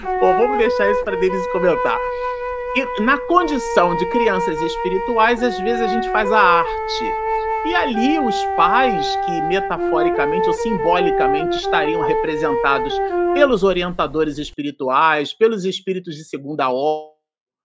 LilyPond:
\new Staff \with { instrumentName = "flute" } { \time 4/4 \tempo 4 = 142 fis'4 gis'8 b'4 ais'8 b'4~ | b'1 | ais'1~ | ais'8. fis'2 b'4 a'16~ |
a'2~ a'8. g'4~ g'16~ | g'2. f'4 | a'4 ais'8 a'8 g'4 f'8 g'8 | a'4 ais'4 a'8 g'8 f'4 | }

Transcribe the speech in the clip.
Bom, vamos deixar isso para Denise comentar. E na condição de crianças espirituais, às vezes a gente faz a arte. E ali os pais, que metaforicamente ou simbolicamente estariam representados pelos orientadores espirituais, pelos espíritos de segunda ordem.